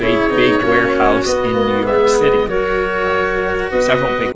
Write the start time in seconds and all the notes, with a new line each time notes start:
0.00 C#4 E4 G#4 C#5
0.30 B3 D#4
0.62 A#3 C#4 F#4
1.25 B3 D#5
1.53 A#3
1.85 G#3 G#4 E5
2.20 D#5
2.46 F#3 F#4 A#4 C#5
3.70 B3 B4 D#5